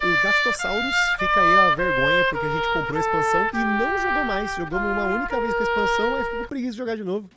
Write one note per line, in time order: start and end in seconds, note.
0.00 0.57 D5
0.59 1.17 F5
1.18 1.77 D5
1.78 2.34 C5
2.34 2.93 A#4
2.94 3.53 A4
3.53 4.70 G4
4.71 5.29 F4
5.29 6.47 A#4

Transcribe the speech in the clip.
E o Graftosaurus fica aí a vergonha porque a gente comprou a expansão e não jogou mais. Jogamos uma única vez com a expansão, aí ficou com preguiça de jogar de novo.